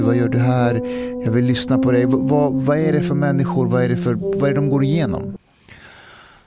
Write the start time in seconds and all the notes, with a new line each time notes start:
0.00 C4
0.57 B3
1.69 C4
2.79 F3
4.20 G3